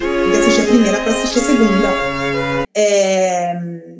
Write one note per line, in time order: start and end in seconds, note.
0.00 0.67 C#4
0.00 0.64 F4
0.00 1.33 G#4
0.00 0.66 C#5
0.66 1.32 C4
0.66 2.65 G#4
0.66 1.33 D#5
1.32 1.99 C#4
1.32 2.33 C#5
1.32 2.65 F5
2.01 2.65 C#3
2.33 2.65 B4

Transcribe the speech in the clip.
tem que assistir a primeira para assistir a segunda. É,